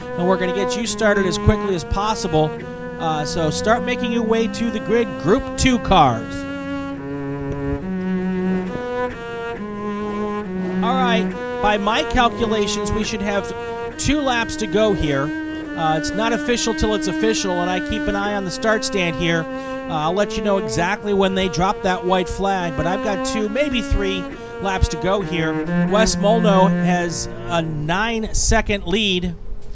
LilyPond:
\new Staff \with { instrumentName = "cello" } { \time 4/4 \tempo 4 = 69 b4 gis4 ais4 b4~ | b4 c'2 cis'4 | cis4 fis4 b8 ais8 gis4 | fis4 b8 ais8 gis4 ais4 |
dis'2 d'4 dis'4 | d'4 c'2 a4 | ais2 c'4 cis'4 | ais4 dis8 f16 fis16 f4 ais,4 | }